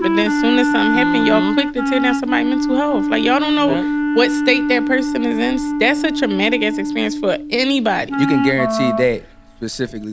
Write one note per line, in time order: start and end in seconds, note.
0.00 0.24 E4
0.24 1.73 D4
1.73 2.22 C#4
2.22 8.04 D4
8.08 8.54 C#4
8.54 9.04 A3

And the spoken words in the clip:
But then as soon as something happen, y'all mm-hmm. quick to tear down somebody's mental health. Like y'all don't know Yep. what state that person is in. That's a traumatic ass experience for anybody. you can guarantee that specifically.